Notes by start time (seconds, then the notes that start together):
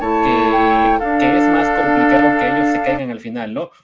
0.00 A3 E4 C#5 A5
0.51 G5
0.99 D4 A4 F5